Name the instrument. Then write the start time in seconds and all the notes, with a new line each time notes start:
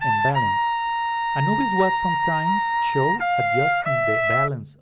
trumpet
0.00 A5
0.34 A#5
3.20 F5
3.84 E5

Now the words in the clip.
and balance. Anubis was sometimes shown adjusting the balance